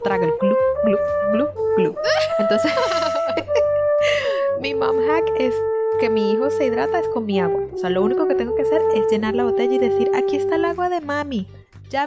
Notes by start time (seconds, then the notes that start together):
0.00 A#4
0.38 C5
0.75 D5
1.55 A4
1.95 D#5
2.29 E5
3.47 D5
4.22 C#5
4.62 A4
7.29 G4
7.71 F#4
8.46 A4
9.24 G4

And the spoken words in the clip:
traga el glup, glup, glup, glup. Entonces, mi mom hack es que mi hijo se hidrata es con mi agua. O sea, lo único que tengo que hacer es llenar la botella y decir, aquí está el agua de mami, ya